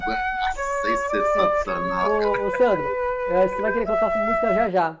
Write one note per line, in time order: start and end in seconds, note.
0.00 0.55 F#5
0.56 1.09 C#5
1.09 1.64 D5
1.66 2.21 C#5
2.22 3.84 B4
3.84 4.67 E5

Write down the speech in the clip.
Bam, bam. Nossa, isso é sensacional. É. Ô, Sandro, é, você vai querer colocar música já já.